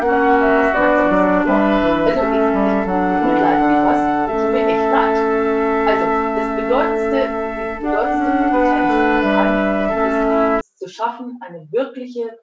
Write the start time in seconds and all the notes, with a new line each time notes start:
0.00 A#3 C#4 F#4 F#5
0.40 E5
0.73 B3 D4 D5
1.09 F#3
1.45 G3 B4 E5
1.80 E3
2.15 A3 C#4 A4
2.53 G3
2.85 F#3 D4 F#5
3.20 E3
3.58 D3
4.26 A3 C#4 E5
7.81 D4 F#5
8.18 C#4
8.50 B3 B4
8.87 A3
9.21 G3 E5
9.89 A3 C#4 A4
10.28 E4